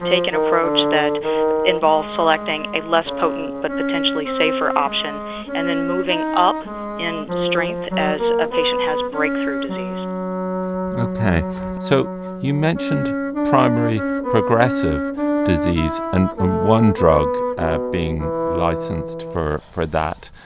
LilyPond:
\new Staff \with { instrumentName = "bassoon" } { \time 4/4 \tempo 4 = 99 f8 dis8 d4 dis4 gis4~ | gis4 cis4 cis'4 c'4 | gis4 cis'4 dis'4 gis4 | f4 fis8 ais8 b4 cis'4 |
fis1~ | fis4 cis'4 d'4 cis'8 b8 | cis'4 d'4 e'4 a4 | b4 b,4 e2 | }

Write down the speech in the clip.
take an approach that involves selecting a less potent but potentially safer option and then moving up in strength as a patient has breakthrough disease. Okay. So you mentioned primary progressive disease and, and one drug uh, being licensed for, for that.